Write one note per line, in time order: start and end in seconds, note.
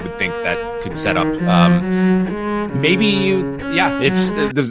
0.00 0.90 A#3
0.93 1.38 D#3
1.39 1.81 F3
1.81 2.26 F#3
2.29 2.69 G#3
2.69 3.59 C#3
3.61 4.05 C#4
4.05 4.28 F#3
4.28 4.51 G#3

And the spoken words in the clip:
would think that could set up. Um, maybe you, yeah, it's uh, there's